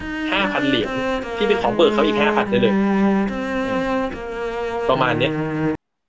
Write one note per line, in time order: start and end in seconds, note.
0.00 0.41 D#4
0.41 0.83 D4
0.84 1.22 C4
1.22 1.63 A#3
1.64 2.45 G#3
2.45 3.28 G3
3.28 4.11 C4
4.13 4.94 A#3
4.94 5.75 D#3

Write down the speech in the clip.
ห้าพันเหรียญพี่ไปขอเบิกเขาอีกห้าพันได้เลยอืมประมาณเนี้ย